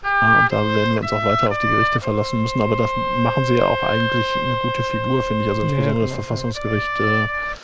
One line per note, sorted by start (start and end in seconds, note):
0.03 0.50 G4
0.50 1.00 C5
1.01 1.49 E5
1.49 2.00 D5
2.02 6.54 C5
6.54 7.55 D5